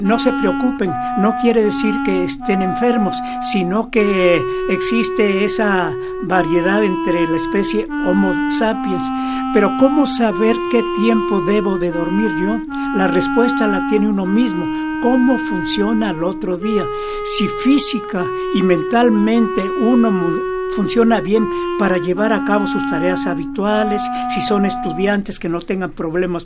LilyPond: \new Staff \with { instrumentName = "clarinet" } { \time 4/4 \tempo 4 = 76 cis'4 b4 cis'4 b4~ | b4 fis'2. | e'2 d'4 c'4~ | c'4 f'2 dis'4 |
cis'2 dis'2~ | dis'4 gis'2 fis'4 | e'8 fis'2~ fis'8 f'4 | cis'2 b2 | }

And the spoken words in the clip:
no se preocupen, no quiere decir que estén enfermos, sino que existe esa variedad entre la especie Homo sapiens. Pero ¿cómo saber qué tiempo debo de dormir yo? La respuesta la tiene uno mismo cómo funciona el otro día. Si física y mentalmente uno funciona bien para llevar a cabo sus tareas habituales, si son estudiantes que no tengan problemas